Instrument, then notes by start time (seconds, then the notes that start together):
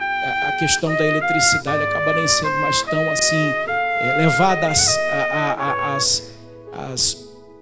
trumpet
0.00 G5
0.85 D#5
1.20 F5
1.66 D5
2.43 C5
2.86 D#5
3.67 F5
4.48 D#5
4.68 F5
4.78 F#5
4.87 D#5
5.58 C#5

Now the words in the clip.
a questão da eletricidade acaba nem sendo mais tão assim é, levada às, às, às